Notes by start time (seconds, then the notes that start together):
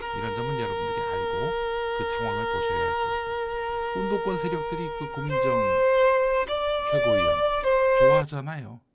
0.00 A#4
5.29 C5
6.48 D5
7.63 C5